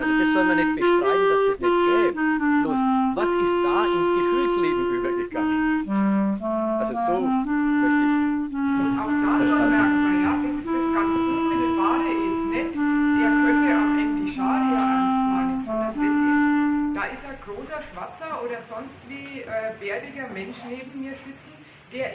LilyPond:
\new Staff \with { instrumentName = "clarinet" } { \time 4/4 \tempo 4 = 113 dis'4. f'8 g'4 f'4 | dis'8 d'8 c'4 f'2~ | f'2 dis'4 g4 | a4 ais8 c'8 d'2 |
cis'4 d'2. | e'1 | d'2. c'4~ | c'4. a8 d'2 | }